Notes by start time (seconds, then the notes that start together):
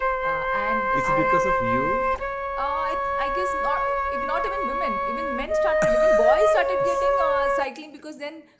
0.00 C5
2.19 C#5
5.46 D#5
6.55 C#5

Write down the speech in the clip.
Uh, and Is it I- because of you? Uh, I, I guess not. If not even women, even men started. Even boys started getting uh, cycling because then